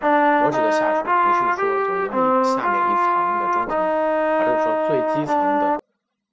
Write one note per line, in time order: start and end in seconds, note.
0.02 0.52 D4
0.52 1.05 D#4
1.05 1.57 F4
1.57 2.10 G4
2.11 2.62 C4
2.62 3.67 F4
3.69 5.27 D#4
5.27 5.79 D4